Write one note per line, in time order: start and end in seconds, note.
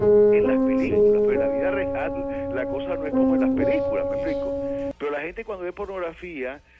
0.00 0.43 G#3
0.43 0.88 C4
0.90 1.33 G#3
1.33 3.12 C#4
3.12 3.57 C4
3.58 4.91 C#4